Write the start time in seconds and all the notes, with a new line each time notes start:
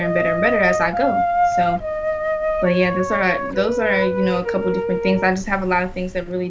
0.00 D#5
0.91 F5
1.79 D#5
2.64 C#5
3.54 B4
4.43 A#4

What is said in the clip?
and better and better as I go. So but yeah, those are those are, you know, a couple different things. I just have a lot of things that really